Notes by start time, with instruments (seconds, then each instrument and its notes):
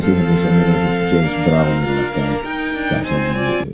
0.00 cello F3, viola C4, violin A4 F5
1.20 cello A#3, viola D4, violin A#4
1.52 cello C4, viola D#4
1.81 cello D4, viola F4
2.12 cello A#3, viola D4
2.43 viola D#4, cello D#4, violin G5
2.74 cello D4
3.03 cello C4, violin C5 G#5
3.35 viola F4, violin D5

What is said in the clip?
siihen, missä on mennyt esimerkiksi James Brownilla tai, tai se on mennyt